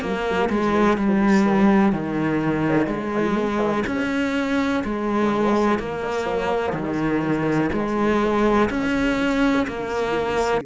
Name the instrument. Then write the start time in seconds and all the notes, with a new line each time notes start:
cello
0.00 A#3
0.49 G#3
0.97 G3
1.92 D#3
2.86 G#3
3.86 C#4
4.84 G#3
5.78 A#3
6.73 D#3
7.72 G#3
8.69 C#4
9.67 A#3